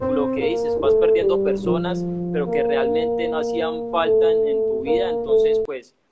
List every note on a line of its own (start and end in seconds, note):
0.00 0.40 C4
0.40 0.81 A#3
0.83 1.20 A3
1.20 1.61 G3
1.65 2.45 F3
2.45 4.04 A#3
4.04 4.85 A3
4.86 5.26 A#3
5.26 5.65 A3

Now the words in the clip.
lo que dices, vas perdiendo personas, pero que realmente no hacían falta en, tu vida, entonces pues